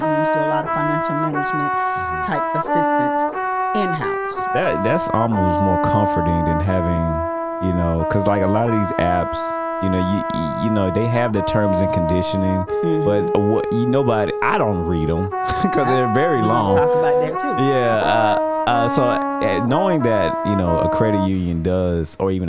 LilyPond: \new Staff \with { instrumentName = "trombone" } { \time 4/4 \tempo 4 = 90 dis'4 e'4 fis'4. e'8 | d'4 fis'4 g'8 fis'8 e'4 | d'2 e'2 | dis'4 e'2.~ |
e'4 dis'2 gis'4~ | gis'2. fis'4~ | fis'4 b4 fis'4 dis'4 | cis'4. dis'8 e'4 dis'4 | }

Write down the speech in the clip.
unions do a lot of financial management mm-hmm. type assistance in house. That that's almost more comforting than having you know, because like a lot of these apps. You know, you you know they have the terms and conditioning, mm-hmm. but what you nobody I don't read them because they're very long. Talk about that too. Yeah, uh, uh, so uh, knowing that you know a credit union does, or even